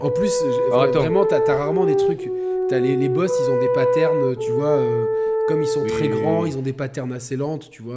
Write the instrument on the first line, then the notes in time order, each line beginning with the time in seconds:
horn
0.00 B4
1.07 A4
1.62 G4
2.17 F#4
3.25 B4
4.35 A4